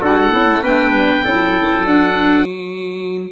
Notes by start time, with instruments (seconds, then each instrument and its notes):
0.00 tuba D4, clarinet F#4, trumpet A4, oboe F#5
0.31 tuba C#4, clarinet E4
0.62 tuba B3, clarinet D4, trumpet B4, oboe G5
1.24 tuba C#4, clarinet E4, trumpet A4
1.85 tuba D4, clarinet D4, oboe F#5